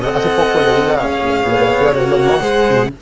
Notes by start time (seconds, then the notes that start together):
0.00 C4 A4 D#5 F#5
0.96 C#4 G#4 C#5 F5
1.43 B3
1.94 A#3 F#4 F#5
2.39 G#3 G#4 C5